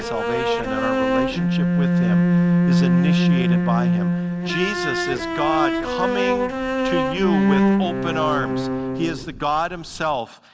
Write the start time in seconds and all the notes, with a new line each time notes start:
0.00 A#3
0.64 C4
1.35 F3
4.48 F4
5.18 E4
5.83 B3
6.49 C4
7.16 G3
7.83 C3